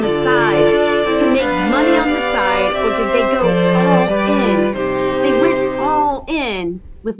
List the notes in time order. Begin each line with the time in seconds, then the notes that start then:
0.00 D3 F4 A4 D5
0.71 D4
1.04 C4 E4
1.38 B3 D4 B4 F5
1.69 A3 C5
2.03 B3 G4 D5
2.71 C4 E5
3.06 C5
3.40 F3 A4 D5
4.06 G3 G4 B4
4.43 F4
4.73 C3 D#4 G4 C5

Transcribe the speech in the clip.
the side? To make money on the side or did they go all in? If they went all in with